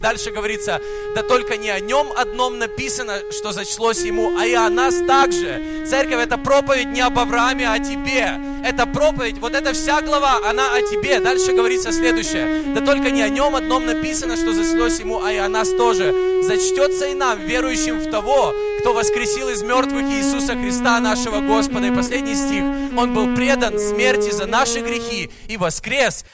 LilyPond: \new Staff \with { instrumentName = "viola" } { \time 4/4 \tempo 4 = 76 gis'1~ | gis'4 f'2 dis'4 | cis'1 | dis'4 gis'4 fis'4 e'8 dis'8 |
cis'4 dis'4 e'4 fis'4~ | fis'2 dis'4 gis'4~ | gis'4 cis'4 b4 cis'8 b8 | cis'4 b4 gis4 ais4 | }